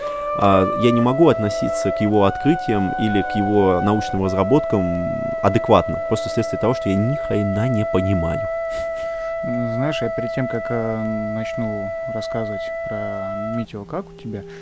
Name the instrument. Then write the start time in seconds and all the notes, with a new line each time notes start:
flute
0.00 D5
1.06 E5
2.10 F#5
4.21 E5